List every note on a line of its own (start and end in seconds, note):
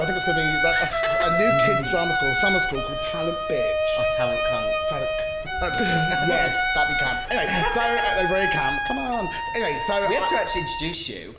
0.00 0.91 F#5
0.91 1.82 E5
1.82 2.73 F#5
2.74 5.45 D#5
5.45 7.27 F#5
7.27 9.09 G#5
9.12 10.93 A#5